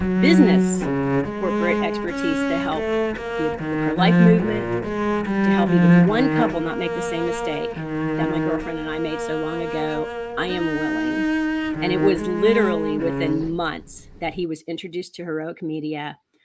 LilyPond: \new Staff \with { instrumentName = "cello" } { \time 4/4 \tempo 4 = 143 fis2 cis4 gis4~ | gis4 cis'4. a4 ais8~ | ais8 dis4 f4 ais,4 gis8~ | gis8 g4 f4 dis4 ais8~ |
ais2~ ais8 dis4.~ | dis8 ais2.~ ais8~ | ais4 dis'2. | dis4 gis2 cis4 | }